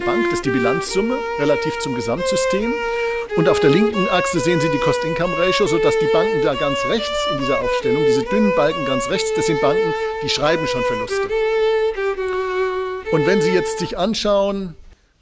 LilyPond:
\new Staff \with { instrumentName = "violin" } { \time 4/4 \tempo 4 = 138 f'4 g'4 ais'2~ | ais'4 c''4 ais'4. gis'8~ | gis'4 cis''4 b'2 | cis''4 a'2 cis''4 |
d''4 cis''8 b'8 a'4 b'4 | cis''4 a'2. | b'4. g'8 a'4. g'8 | fis'2 a'2 | }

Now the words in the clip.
Bank, das ist die Bilanzsumme relativ zum Gesamtsystem. Und auf der linken Achse sehen Sie die Cost-Income-Ratio, sodass die Banken da ganz rechts in dieser Aufstellung, diese dünnen Balken ganz rechts, das sind Banken, die schreiben schon Verluste. Und wenn Sie jetzt sich anschauen,